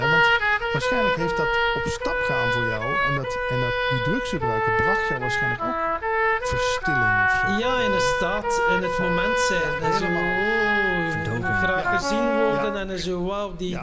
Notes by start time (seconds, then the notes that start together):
0.00 A#4
0.39 G#4
0.60 A#4
0.80 B4
1.18 A#4
2.00 B4
2.80 C#5
3.23 B4
4.40 A4
5.20 G#4
5.58 E4
6.01 A4
6.40 B4
6.81 F#4
7.61 B4
8.42 A#4
8.82 B4
9.81 A4
10.00 G#4
11.41 F#4
11.83 F4
12.00 C#4